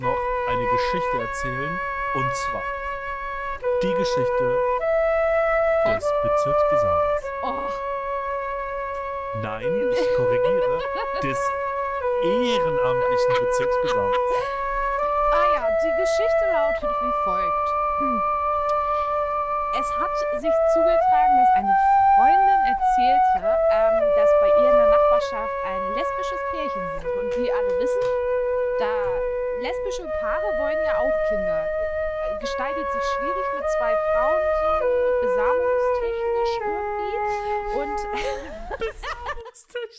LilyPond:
\new Staff \with { instrumentName = "flute" } { \time 4/4 \tempo 4 = 50 b'4 cis''2 b'4 | e''4 d''4 cis''2 | b'4 cis''4 b'2 | cis''8 d''8 e''4 d''2~ |
d''4 e''8 fis''8 g''4 fis''8 e''8 | d''4 cis''4. b'4.~ | b'4 dis''2 cis''4 | dis''4 b'4 ais'8 gis'4. | }